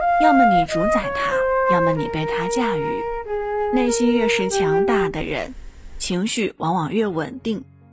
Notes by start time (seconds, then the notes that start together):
0.00 F5
0.68 D#5
1.02 C#5
1.30 C5
1.96 A#4
3.25 G#4
3.87 A#4
4.50 G4